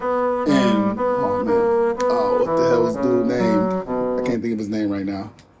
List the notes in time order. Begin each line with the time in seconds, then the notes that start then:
0.00 B3
0.46 G3
0.96 B3
1.46 A#3
1.96 B3
2.44 E3
2.92 C#3
3.38 F#3
3.84 B2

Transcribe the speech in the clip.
And oh man, uh, what the hell is dude name? I can't think of his name right now.